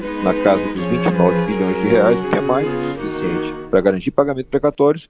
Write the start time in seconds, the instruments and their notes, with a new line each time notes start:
0.00 cello G#3, violin B3 B4, viola D#4
0.76 cello F3, viola C#4, violin G#4 C#5
1.13 violin B4
1.47 cello F#3, violin A#4
1.86 violin F#4
2.21 cello C#3, violin G#4
2.62 viola B3, violin F4
2.95 viola A#3, violin D#4 F#4
3.01 cello D#3